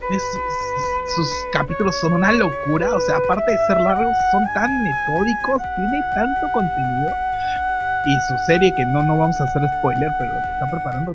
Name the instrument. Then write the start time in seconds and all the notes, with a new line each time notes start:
flute
0.00 B4
1.68 C#5
2.79 B4
3.36 E5
3.91 F#5
4.44 G#5
5.57 F#5